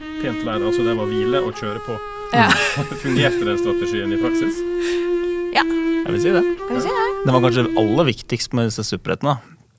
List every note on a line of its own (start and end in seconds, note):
0.00 0.50 D#4
0.54 0.99 F4
0.99 1.49 F#4
1.52 3.04 G#4
3.05 4.04 F4
4.04 4.54 E4
4.54 5.55 F4
5.56 6.06 E4
6.06 6.56 F4
6.58 7.31 G4
7.31 7.57 F4
7.59 8.09 E4